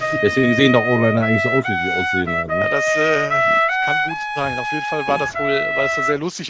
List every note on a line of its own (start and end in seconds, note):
0.00 1.21 D#5
1.21 1.62 E5
1.64 2.25 F#5
2.26 2.46 E5
2.48 3.29 D#5
3.29 3.68 E5
3.68 4.09 F#5
4.09 5.32 G#5
5.33 6.16 E5